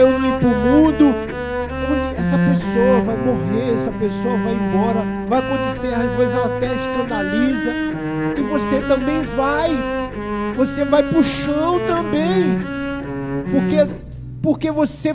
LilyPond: \new Staff \with { instrumentName = "cello" } { \time 4/4 \tempo 4 = 138 c'4 b4 a4 b4 | c'4 f4 g4 c4~ | c4 g2.~ | g16 c'4 b2 c'8.~ |
c'16 d'4 dis'4 dis4 gis8.~ | gis16 cis'8 c'8 ais4 c'4 gis8.~ | gis16 cis'2~ cis'8. a8 gis8 | fis4 cis'4 cis4 fis4 | }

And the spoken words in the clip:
eu não ir para o mundo, essa pessoa vai morrer, essa pessoa vai embora, vai acontecer, às vezes ela até escandaliza, e você também vai, você vai para o chão também, porque, porque você